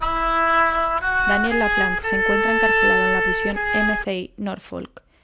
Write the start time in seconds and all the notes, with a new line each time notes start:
0.00 E4
1.01 F#4
1.49 G#4
2.03 A4
3.54 G#4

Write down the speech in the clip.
Daniel Laplante se encuentra encarcelado en la prisión MCI Norfolk,